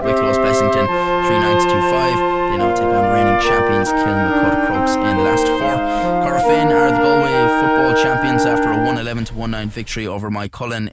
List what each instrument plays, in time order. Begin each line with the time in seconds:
0.00 bassoon C4, clarinet G4, oboe C5, flute E5
0.87 bassoon F3, clarinet F4, flute A5
2.57 bassoon A#2, flute F5
3.02 oboe D5
3.42 bassoon A#3, flute G5
3.85 bassoon D#4, clarinet D#4, oboe A#4
4.28 bassoon D4
4.72 bassoon C4, oboe C5
5.14 bassoon A#3
5.59 bassoon G#3, flute F5
6.01 bassoon F3
6.42 bassoon A#3, clarinet D4, oboe A#4
7.29 bassoon D#3, clarinet D#4, flute G5
8.16 clarinet D4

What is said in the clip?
Wicklow's Blessington 3 9 2 5. They now take on reigning champions Kilmacud Crokes in the last four. Corofin are the Galway football champions after a 1 11 1 9 victory over Moycullen